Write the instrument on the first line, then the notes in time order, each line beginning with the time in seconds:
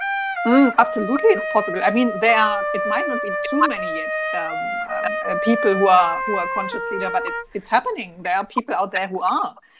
trumpet
0.00 G5
0.36 F5
0.76 D#5
2.26 D5
3.75 D#5
4.48 F5
4.88 D#5
5.23 D5
5.97 C5
6.71 A#4